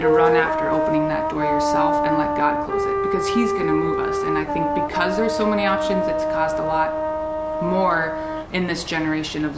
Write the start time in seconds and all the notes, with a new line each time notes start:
0.00 A#3
0.46 D#4
1.35 D4
2.68 G4
4.46 D4
4.93 D#4